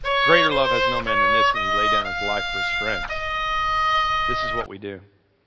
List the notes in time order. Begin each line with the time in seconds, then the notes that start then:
0.04 C#5
0.50 C5
1.06 C#5
1.54 D#5
2.04 F5
3.08 D#5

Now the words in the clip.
Greater love has no man than this, and He laid down His life for His friends. This is what we do.